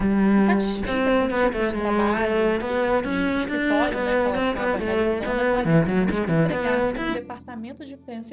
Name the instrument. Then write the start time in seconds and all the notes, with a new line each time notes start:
cello
0.00 G3
0.86 C4
1.30 B3
1.53 A3
1.73 G#3
2.17 A3
2.60 B3
3.04 C#4
3.48 D4
3.93 B3
4.34 C4
4.57 B3
4.79 A3
5.25 B3
5.64 E3
5.86 F#3
6.10 G#3
6.27 E3
6.51 B3
6.97 E4